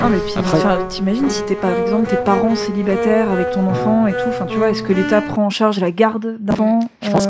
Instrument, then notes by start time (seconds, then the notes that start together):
double bass
0.00 G#3
0.41 F#3
1.25 G#3
1.63 A#3
2.05 B3
2.28 A#3
2.48 G#3
2.90 A#3
3.30 B3
3.70 B2
4.09 B3
4.49 A3
4.92 D4